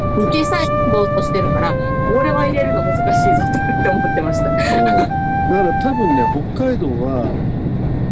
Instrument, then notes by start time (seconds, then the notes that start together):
flute
0.00 D5
1.68 C5
2.54 E5
2.96 F5
3.38 G5
4.23 E5
4.64 F5
5.08 G5
5.91 A5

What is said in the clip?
小さいボートしてるから、俺は入れるの難しいぞって思ってました。うんだから多分ね北海道は